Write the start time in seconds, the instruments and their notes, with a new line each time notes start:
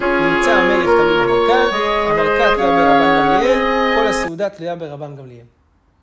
0.00 bassoon C#4, clarinet F4, oboe G#4, flute C#5
0.42 bassoon C4
0.85 bassoon A#3, oboe A#4
1.27 oboe C#5
1.70 bassoon G#3, clarinet G#4, flute D#5
2.16 oboe C5
2.56 bassoon C#4, oboe C#5, flute F5
3.00 flute F#5
3.40 bassoon C4, oboe D#5, flute G#5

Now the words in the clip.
נמצא המלך תלוי במלכה, המלכה תלויה ברבן גמליאל, כל הסעודה תלויה ברבן גמליאל.